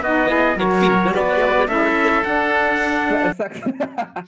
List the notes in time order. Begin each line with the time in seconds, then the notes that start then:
0.00 B3 D#4 F#4 D#5
0.27 E4 G#4
0.55 F#3 F#4 A#4 C#5
1.13 B3 B4 D5
1.67 C#4 E4 A4 E5
2.23 D4 F#5